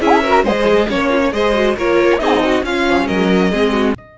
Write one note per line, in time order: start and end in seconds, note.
0.00 0.42 C#4
0.00 0.22 E4
0.00 0.22 G#4
0.00 0.45 E5
0.22 0.46 F#4
0.22 0.43 A#4
0.42 0.86 G#3
0.42 0.89 G#4
0.42 0.87 C5
0.42 0.89 D#5
0.88 1.32 A#3
0.88 1.32 C#4
0.88 1.09 C#5
0.88 1.32 C#5
1.09 1.20 F4
1.22 1.33 C#5
1.32 1.76 G#3
1.32 1.53 G#4
1.32 1.76 C5
1.32 1.76 D#5
1.53 1.75 F#4
1.76 2.20 A#3
1.76 2.19 F4
1.76 2.20 A#4
1.76 2.20 C#5
2.19 2.62 C4
2.19 2.63 D#4
2.19 2.43 G#4
2.19 2.63 D#5
2.43 2.65 F#4
2.62 3.06 C#4
2.62 3.51 C#4
2.62 3.07 F4
2.62 3.07 F5
3.07 3.52 F#3
3.07 3.50 A#4
3.07 3.94 D#5
3.51 3.95 G#3
3.51 3.95 C4
3.51 3.72 G#4
3.72 3.94 F#4